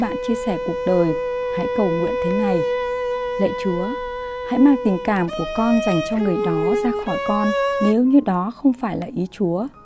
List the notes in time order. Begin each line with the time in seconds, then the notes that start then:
0.00 B4
5.27 D#5
6.18 G#4
7.05 C#5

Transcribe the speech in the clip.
bạn chia sẻ cuộc đời. Hãy cầu nguyện thế này. Lạy chúa hãy mang tình cảm của con dành cho người đó ra khỏi con. Nếu như đó không phải là ý Chúa,